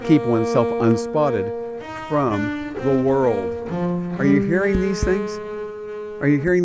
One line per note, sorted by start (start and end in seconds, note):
0.00 1.80 A#3
1.80 2.27 D#4
2.30 2.76 D4
2.78 3.21 C4
3.21 3.68 A#3
3.69 4.15 F3
4.16 4.62 G3
4.62 6.44 G#3